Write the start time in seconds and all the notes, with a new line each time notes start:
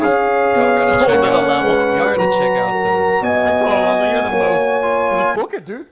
0.00 C#4 G#4 C#5 F5
0.54 B3
1.07 A#3 C#4 F#5
1.60 G#3 B4
2.16 F#3 F#4 A#5
2.71 A#4
3.21 B3 D#5 G#5
4.29 A#3 C#5
4.82 F4